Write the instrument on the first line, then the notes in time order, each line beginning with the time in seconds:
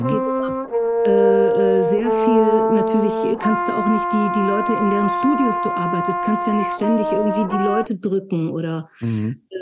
trombone
0.00 C4
0.68 A#3
2.01 A3
3.41 F4
6.80 D#4
7.50 F#4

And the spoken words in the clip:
es geht immer äh, äh, sehr viel, natürlich kannst du auch nicht die, die Leute, in deren Studios du arbeitest, kannst ja nicht ständig irgendwie die Leute drücken oder, mhm.